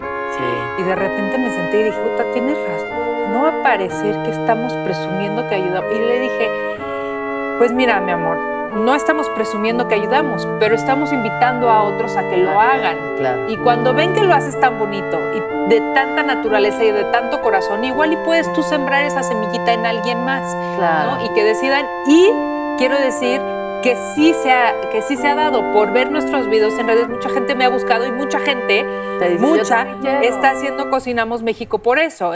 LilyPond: <<
  \new Staff \with { instrumentName = "trumpet" } { \time 4/4 \tempo 4 = 62 cis''4 dis''4 f''2 | g''2 dis''4 e''4 | d''4 cis''4 d''4 f''4 | e''2 d''4 e''4 |
f''4 g''4 a''2~ | a''1 | g''2 f''4 e''4 | d''2. e''4 | }
  \new Staff \with { instrumentName = "horn" } { \time 4/4 gis'2 c''4 ais'4~ | ais'2 c''4 gis'4~ | gis'4 a'2. | ais'4 a'8 g'8 f'4 a'4~ |
a'4 c''2.~ | c''2. d''4~ | d''4 c''4 g'4. a'8 | b'2. c''4 | }
  \new Staff \with { instrumentName = "trombone" } { \time 4/4 f'4 dis'2 d'4 | dis'2. cis'4 | d'4 e'4 a4 d'4~ | d'4 cis'4 a4 cis'4 |
d'4 e'2 f'4~ | f'1~ | f'4 e'4 d'4 e'8 f'8 | g'1 | }
  \new Staff \with { instrumentName = "tuba" } { \time 4/4 cis'4 c'4 gis4 ais4 | dis2 gis4 cis'4 | b4 a4 f8 e8 d4 | g4 a4 d4 a4 |
d'4 c'8 ais8 a8 g8 f4~ | f2 f'4 d'4 | g4 a4 b4 c'4 | g2. c'4 | }
>>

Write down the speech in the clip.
Sí. Y de repente me senté y dije, Uta, tienes razón, no va a parecer que estamos presumiendo que ayudamos. Y le dije, pues mira, mi amor, no estamos presumiendo que ayudamos, pero estamos invitando a otros a que lo Ah, hagan. claro, claro. Y cuando ven que lo haces tan bonito y de tanta naturaleza y de tanto corazón, igual y puedes tú sembrar esa semillita en alguien más. Claro. ¿no? Y que decidan. Y quiero decir que sí, se ha, que sí se ha dado. Por ver nuestros videos en redes, mucha gente me ha buscado y mucha gente, Te dice, "Yo mucha, también quiero". está haciendo Cocinamos México por eso.